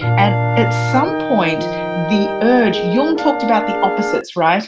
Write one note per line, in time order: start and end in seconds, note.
0.00 1.04 A#2
0.00 1.04 D4
0.00 3.68 A#4
0.00 1.04 F5
1.04 1.56 D#3
1.04 3.14 D#4
1.04 3.14 G5
1.58 2.10 F3
2.11 2.64 G3
2.67 3.18 G#3
3.15 4.21 A#3
3.15 4.21 D4
3.15 4.21 F5
3.68 4.21 G#4